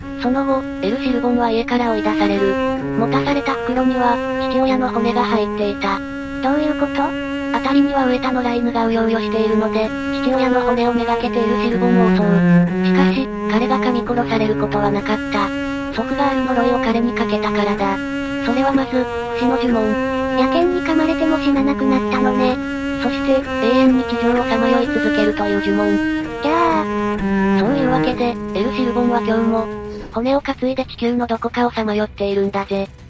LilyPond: \new Staff \with { instrumentName = "cello" } { \time 4/4 \tempo 4 = 64 cis'2 dis'8 c'8 cis8 ais8 | c'4 gis4 cis'2~ | cis'4. gis4 cis'8 b8 ais8 | gis8 fis8 f8 fis8 gis4 cis4 |
cis'4 c'4 gis4 cis'4 | ais4 c'4 cis'4 gis4 | cis'4 c'8 ais8 c'8 d'8 dis'4 | ais8 gis8 g8 dis8 gis2 | }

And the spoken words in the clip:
その後、エル・シルボンは家から追い出される。持たされた袋には、父親の骨が入っていた。どういうこと？辺りにはウエタのライヌがうようよしているので、父親の骨をめがけているシルボンを襲う。しかし、彼が噛み殺されることはなかった。祖父がある呪いを彼にかけたからだ。それはまず、不死の呪文。野犬に噛まれても死ななくなったのね。そして、永遠に地上をさまよい続けるという呪文。じゃあ、そういうわけで、エル・シルボンは今日も、骨を担いで地球のどこかをさまよっているんだぜ。